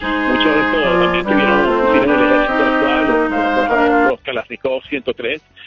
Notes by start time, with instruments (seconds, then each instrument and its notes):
0.00 bassoon G#3, clarinet D#4, oboe G#4, flute C5
0.81 bassoon F3, clarinet F4, flute D5
1.23 bassoon G3, clarinet D4, oboe G4, flute B4
1.43 clarinet F4
1.62 bassoon A3, oboe C4, flute C5
1.84 clarinet D#4
2.05 bassoon B3, clarinet D4, oboe G4, flute D5
2.46 bassoon C4, clarinet D#4, flute D#5
3.06 bassoon A#3
3.29 bassoon G#3, oboe C5, flute F5
3.68 bassoon A#3, clarinet D4, oboe A#4
3.91 oboe F4